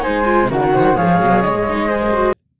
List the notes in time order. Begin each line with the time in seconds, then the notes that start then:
0.00 D#4 C5 G#5
0.07 G#3
0.25 F4
0.49 D#3 F#4 A#4 F#5
0.74 C5
0.96 F3 G#4 C#5 F5
1.20 F#3
1.41 G#3 D#5
1.68 D#4
1.88 G#4 C5
2.12 F#4